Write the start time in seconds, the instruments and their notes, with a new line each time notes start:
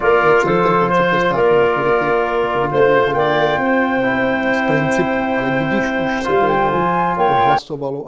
0.00 tuba A#3, trombone F4, clarinet A#4, flute D5
0.44 tuba F3, clarinet A4, flute C5
0.90 clarinet C5
1.33 tuba A#3, clarinet A#4, flute D5
2.70 tuba A3, flute C5, clarinet C5
3.13 tuba A#3, clarinet D5, flute G5
3.57 tuba C4, clarinet C5
4.02 trombone E4
6.24 tuba G3, trombone F4, flute F5
6.47 flute G5
6.71 tuba F3, flute G#5
7.16 tuba A#3, clarinet C#5, flute G5